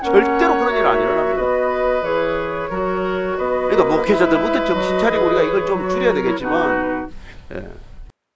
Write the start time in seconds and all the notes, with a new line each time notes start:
0.00 A#3 C#4 C#5 F#5
0.68 F#4 E5
1.35 B3 B4 D#5
2.02 E3 G#4 C#5
2.69 F#3 F#4 A#4
3.37 B3 B4 D#5
3.71 A#3
4.03 G#3 E4 E5
4.72 F#3 F#4 D#5
5.07 E3 G#4
5.40 C#5
5.72 F#3 F#4
6.05 A#4
6.21 E4
6.38 B2 D#4 F#4 B4